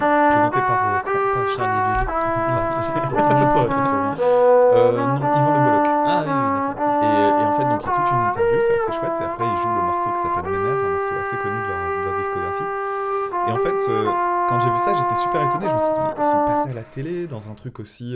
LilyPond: \new Staff \with { instrumentName = "trombone" } { \time 4/4 \tempo 4 = 115 d'4 fis'4 g'4 fis'4 | e'2 d'4 cis'4 | b4. cis'8 d'2 | cis'4 d'2 f'4 |
ais'4 e'4 f'2 | g'1~ | g'4. f'8 g'4 f'4~ | f'2 dis'4 d'4 | }